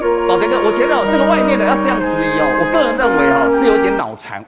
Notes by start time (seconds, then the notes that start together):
0.00 A#3 F4 A#4 C#5
0.49 G#3
1.00 G3 D#4 D#5
1.49 C#5
1.99 G#3 G#4 C5
2.99 A#3 C#4 F4 A#4
3.51 G4